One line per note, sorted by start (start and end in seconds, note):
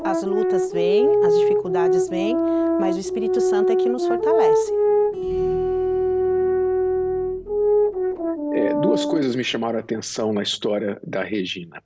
0.00 0.23 E4
0.23 0.69 F#4
0.70 1.63 G#4
1.64 2.07 F#4
2.07 3.00 E4
3.04 3.97 F#4
3.97 4.19 F4
4.19 4.65 A4
4.65 5.12 G#4
5.12 7.45 F#4
7.45 7.92 G#4
7.92 8.15 F#4
8.18 8.36 E4
8.36 9.29 D4